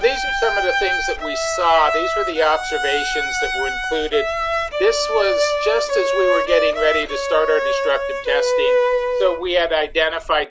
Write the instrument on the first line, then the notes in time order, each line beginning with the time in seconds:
violin
0.00 G5
1.20 E5
2.34 F#5
4.12 E5
4.71 D5
5.89 C#5
6.47 D5
6.75 E5
7.08 C#5
8.25 B4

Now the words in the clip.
these are some of the things that we saw. These were the observations that were included. This was just as we were getting ready to start our destructive testing. So we had identified